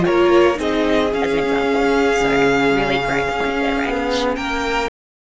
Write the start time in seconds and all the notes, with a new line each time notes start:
0.00 F4 A#4 C#5
0.07 A#3
0.55 C4 D#4 G#4 D#5
1.13 C#4 F5
2.20 C#3
3.29 C#4
3.84 B3
4.35 A#3 A#4 G5